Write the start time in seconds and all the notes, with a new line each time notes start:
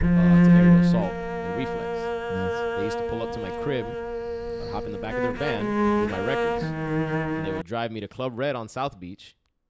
0.02 F3
1.02 A#3
5.10 B3
5.36 A#3
5.58 G#3
6.10 A#3
6.61 D#3